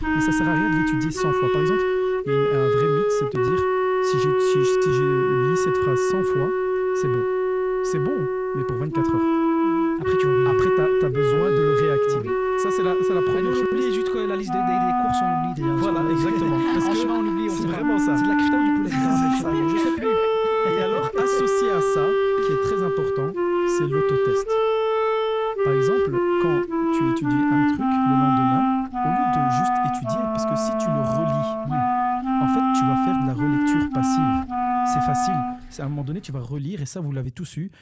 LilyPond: \new Staff \with { instrumentName = "clarinet" } { \time 4/4 \tempo 4 = 54 dis'4 fis'4 gis'4 fis'4~ | fis'1 | e'4 fis'4 gis'4 fis'4~ | fis'4 b4 e'2 |
d'4 c'8 e'8 a'4 g'4~ | g'4 f'8 g'8 a'4 g'8 f'8 | e'8 d'8 c'4 b4 a4~ | a8 b8 c'4 d'8 c'8 b4 | }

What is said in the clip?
mais ça sert à rien de l'étudier 100 fois. Par exemple, il y a une- un vrai mythe, c'est de dire, si j'ai si, lis cette phrase 100 fois, c'est bon. C'est bon, mais pour 24 heures. Mhm. Après, tu vas. Après, tu as, besoin Ah oui. de le réactiver. Ah oui. Ça, c'est la, la première on chose. oublie juste que la liste des, des- des courses, on l'oublie déjà. Voilà, qu'on- exactement. Parce en que chemin, on oublie. on c'est pas. vraiment ça. C'est de la kefta ou du poulet mais je sais ça. plus, Je sais plus. Et alors, associé à ça, qui est très important, c'est l'autotest. Par exemple, quand tu étudies un truc, le lendemain, au lieu de juste étudier, parce que si tu le relis, Ouais. en fait, tu vas faire de la relecture passive. C'est facile. C'est à un moment donné, tu vas relire, et ça, vous l'avez tous eu.